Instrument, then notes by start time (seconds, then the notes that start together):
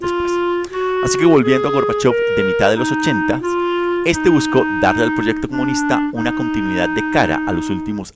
clarinet
0.00 F4
0.69 F#4
1.39 G#4
2.06 A#4
2.74 D#4
3.39 F4
4.10 D#4
5.48 D4
6.13 D#4